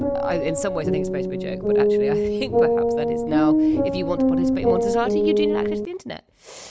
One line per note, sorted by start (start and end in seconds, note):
0.00 0.83 C#4
0.84 1.62 F#3
1.62 2.45 G#3
2.52 3.31 A#3
3.31 3.73 D#4
3.75 4.17 C#4
4.17 4.58 C4
4.62 5.04 A#3
5.04 5.85 G#3